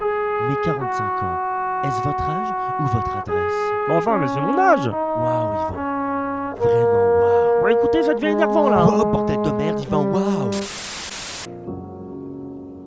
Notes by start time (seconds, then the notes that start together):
0.00 G#4
0.80 F#4
3.28 G#4
4.08 C#4
4.90 D#4
5.74 C#4
6.57 A#3
8.20 G#3
9.86 G3